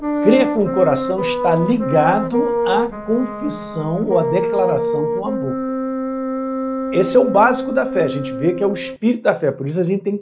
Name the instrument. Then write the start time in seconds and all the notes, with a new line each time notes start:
bassoon
0.00 D4
0.63 C4
1.15 B3
1.78 C4
2.31 A#3
2.90 G#3
4.08 A#3
5.22 C4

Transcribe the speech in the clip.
Crer com o coração está ligado à confissão ou à declaração com a boca. Esse é o básico da fé. A gente vê que é o espírito da fé, por isso a gente tem que